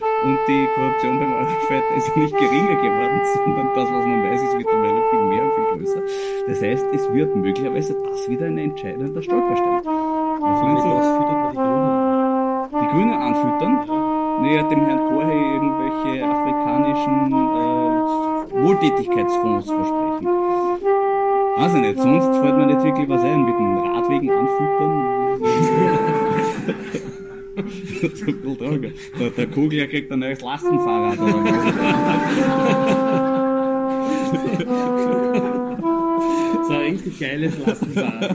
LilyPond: \new Staff \with { instrumentName = "saxophone" } { \time 4/4 \tempo 4 = 52 a'2 g'2 | a'4 g'2. | f'8 dis'8 d'4 c'4 d'4 | dis'2 d'4 dis'4 |
g'8 f'8 dis'8 f'8 g'4 c'4 | f'4 g'4 a'4 g'4~ | g'2~ g'8 f'8 e'8 d'8 | c'2 b4 e'4 | }